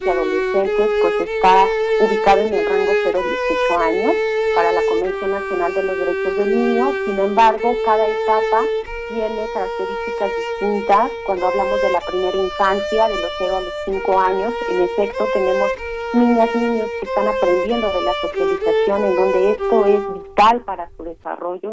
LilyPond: \new Staff \with { instrumentName = "violin" } { \time 4/4 \tempo 4 = 95 fis'4 gis'4 a'2 | gis'4 b'4 a'2 | g'1 | a'2 ais'2~ |
ais'2 c''4 d''4~ | d''2 ais'2 | c''4 ais'2 c''4 | d''4 g'8 a'8 b'4 g'4 | }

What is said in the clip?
y adolescentes, pues está ubicado en el rango 0-18 años para la Convención Nacional de los Derechos del Niño. Sin embargo, cada etapa tiene características distintas. Cuando hablamos de la primera infancia, de los 0 a los 5 años, en efecto, tenemos niñas, niños que están aprendiendo de la socialización, en donde esto es vital para su desarrollo,